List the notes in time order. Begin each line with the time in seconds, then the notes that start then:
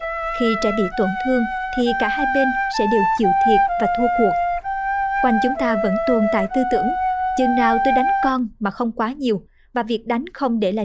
0.00 E5
0.91 F#5
1.85 G5
2.72 A5
3.22 G5
3.68 F5
4.62 G5
5.55 E5
6.48 F#5
7.38 G5